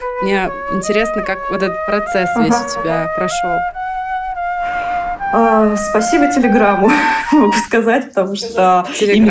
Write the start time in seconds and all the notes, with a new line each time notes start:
0.00 B4
0.44 C#5
0.83 D#5
1.23 C#5
1.65 D#5
2.06 F5
2.48 C#5
2.90 D#5
3.30 F5
3.72 F#5
4.34 F5
5.18 G5
5.60 D#5
5.98 F5
6.41 G5
6.83 A5
7.25 A#5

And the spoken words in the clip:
Мне интересно, как вот этот процесс ага. весь у тебя прошел. А, спасибо Телеграму, могу сказать, потому что Телеграмму.